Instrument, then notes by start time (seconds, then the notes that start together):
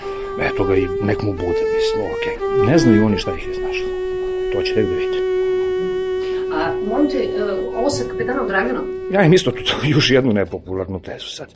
viola
0.01 G4
1.37 A4
2.04 A#4
2.38 G4
2.72 E4
3.09 A4
3.23 G4
3.42 F#4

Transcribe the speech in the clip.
eto ga i nek mu bude, mislim, ok. Ne znaju oni šta ih je znašlo. To će tek da vidite. A molim te, uh, ovo sa kapetanom Draganom? Ja im isto tu još jednu nepopularnu tezu sad.